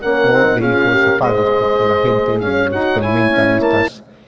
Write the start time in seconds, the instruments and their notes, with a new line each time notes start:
0.00 bassoon A#3, horn C#4 A#4, oboe F#5
0.30 bassoon C4, horn D#4
0.58 bassoon C#4, horn F4 G#4, oboe F5
0.91 horn G4 A#4
1.19 bassoon G#3, horn G#4 C5, oboe D#5
2.39 bassoon C#4, horn C#5, oboe F5
2.71 bassoon D#4, horn F#4, oboe F#5
3.01 bassoon E4, horn E4, oboe G#5
3.30 bassoon C#4
3.60 bassoon A#3, oboe A5